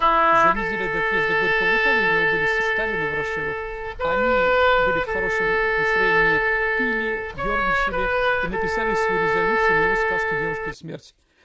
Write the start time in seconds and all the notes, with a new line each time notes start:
0.00 E4
0.54 A4
3.99 B4
5.07 A4
7.37 C#5
7.91 B4
8.52 A4